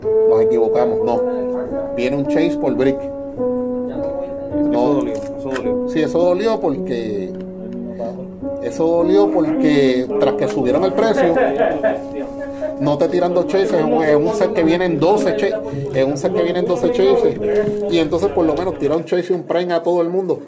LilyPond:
\new Staff \with { instrumentName = "tuba" } { \time 4/4 \tempo 4 = 107 a2 b4 cis'4 | d'4 cis'4 b4 cis'4 | d'4 cis'4 b4 cis'4 | fis2. cis'4 |
dis'4 c'4 gis4 cis'4~ | cis'1~ | cis'4 a8 gis8 fis4 cis'4 | cis4 fis4 b8 ais8 gis4 | }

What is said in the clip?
Nos equivocamos, no. Viene un chase por brick. Eso No. dolió, eso dolió. Sí, eso dolió porque. Eso dolió porque tras que subieron el precio, no te tiran dos chases en un, set que vienen 12 chases, en un set que vienen 12 chases, y entonces por lo menos tira un chase y un prime a todo el mundo.